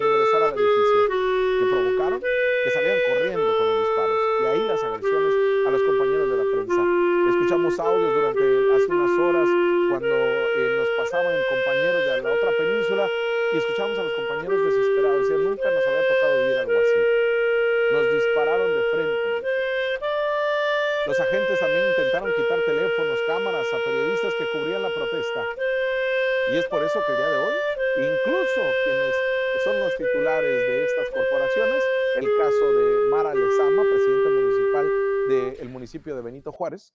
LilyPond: \new Staff \with { instrumentName = "clarinet" } { \time 4/4 \tempo 4 = 54 a'8 gis'8 fis'4 b'4 a'4~ | a'8 g'4. f'4 a'8 g'8 | f'4 ais'4 c''4 ais'4~ | ais'4 g'4 c''4 ais'4~ |
ais'4. c''8 d''4 c''4 | ais'2. c''4 | d''4 c''2 b'4 | c''4 gis'4 g'2 | }